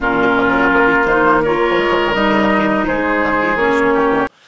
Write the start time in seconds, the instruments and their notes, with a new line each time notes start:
0.00 bassoon A#2, clarinet C#4, oboe F4, flute A#4
0.72 bassoon A#3
1.05 clarinet D#4, flute C5
1.42 clarinet F4, oboe A#4, flute C#5
1.77 bassoon G#3
2.13 bassoon G3, clarinet D#4, flute D#5
2.85 bassoon G#3, oboe G#4, flute C5
3.55 bassoon A#3, clarinet C#4, flute C#5
3.94 oboe G4